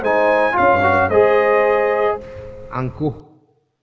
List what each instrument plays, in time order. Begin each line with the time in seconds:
0.00 tuba G#3, trombone D#4, horn C5, trumpet G#5
0.52 trombone F4, horn C#5, trumpet F5
0.58 tuba C#4
0.83 trombone F#4
1.08 tuba G#3, trombone G#4, horn C5, trumpet D#5